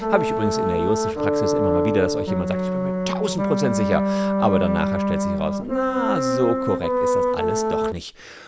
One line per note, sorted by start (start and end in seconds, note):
0.00 1.13 A3
1.14 2.26 D3
2.26 3.36 F#3
3.36 5.62 G3
5.68 6.80 C4
6.80 7.36 B3
7.36 7.92 A3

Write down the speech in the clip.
Habe ich übrigens in der juristischen Praxis immer mal wieder, dass euch jemand sagt, ich bin mir 1000% sicher. Aber dann stellt sich heraus, na, so korrekt ist das alles doch nicht.